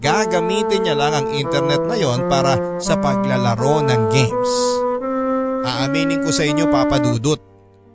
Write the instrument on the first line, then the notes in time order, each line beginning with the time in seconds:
bassoon
0.03 A3
1.42 E3
2.14 F3
2.84 G3
3.56 A3
4.28 B3
4.99 C4
5.72 C#4
6.44 D4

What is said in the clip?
gagamitin niya lang ang internet na yon para sa paglalaro ng games. Aaminin ko sa inyo Papa Dudut